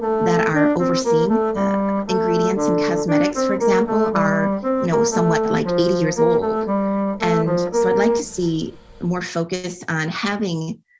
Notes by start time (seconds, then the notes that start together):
0.00 A3
0.52 D4
0.78 C4
1.03 A#3
1.28 A3
1.54 G3
2.06 A3
2.54 D3
3.07 D4
3.34 C4
3.59 A#3
3.86 A3
4.12 G3
4.62 C4
4.91 A#3
5.10 A3
5.64 F3
6.15 A#3
6.40 A3
6.65 G3
7.19 A3
7.45 F3
7.71 A#3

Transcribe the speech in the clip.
that are overseeing uh, ingredients in cosmetics, for example, are you know somewhat like 80 years old, and so I'd like to see more focus on having